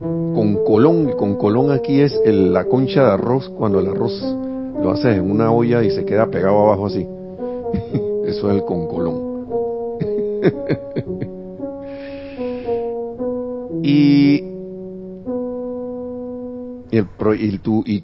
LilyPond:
\new Staff \with { instrumentName = "tuba" } { \time 4/4 \tempo 4 = 114 e4 a4 b4 ais4 | a4 g4 fis4 g4 | c'4 d'4 d4 g4~ | g4 fis4 b8 ais8 gis4 |
ais4 b4 ais4 gis4 | cis'4 fis4 cis'4. b8 | ais4 b4 e4 fis4~ | fis4 b2. | }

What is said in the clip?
con colón, el con colón aquí es la concha de arroz cuando el arroz lo haces en una olla y se queda pegado abajo así. Eso es el con colón. y, tu,